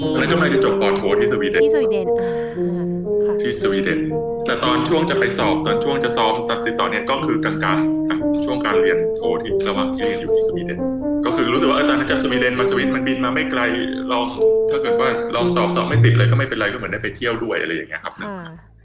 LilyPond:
\new Staff \with { instrumentName = "tuba" } { \time 4/4 \tempo 4 = 117 dis8 f8 g4 gis4 a4 | ais4 f4 gis4 g8 dis8 | ais4 dis8 f8 g8 dis8 ais4~ | ais2 dis4 dis'4 |
d'4 a4 ais8 g8 c'8 ais8 | a8 f8 c'8 d'8 e'8 c'8 d'8 c'8 | b8 g8 c'2. | a4 ais4 f4 ais,4 | }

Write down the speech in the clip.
อันนั้นก็ไม่ได้จบปอโทที่สวีเดนที่สวีเดนอ่าค่ะที่สวีเดนแต่ตอนช่วงจะไปสอบตอนช่วงจะซ้อมตอนติดต่อเนี่ยก็คือกลางๆกลางช่วงการเรียนโทที่ระหว่างที่เรียนอยู่ที่สวีเดนก็คือรู้สึกว่าเออตอนนั้นจากสวีเดนมาสวิตมันบินมาไม่ไกลลองถ้าเกิดว่าลองสอบสอบไม่ติดเลยก็ไม่เป็นไรก็เหมือนได้ไปเที่ยวด้วยอะไรอย่างเงี้ยครับค่ะ